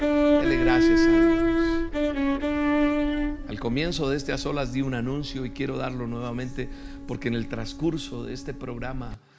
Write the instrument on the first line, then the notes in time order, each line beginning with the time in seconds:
viola
0.00 D4
0.44 E4
1.93 D4
2.14 C#4
2.41 D4
3.37 C#4